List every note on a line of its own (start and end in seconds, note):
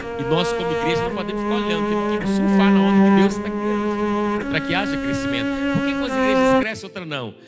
0.00 1.10 A#3
1.10 2.21 G#3
2.23 3.30 G3
3.30 4.41 G#3
4.41 6.08 C#4
6.08 6.63 C4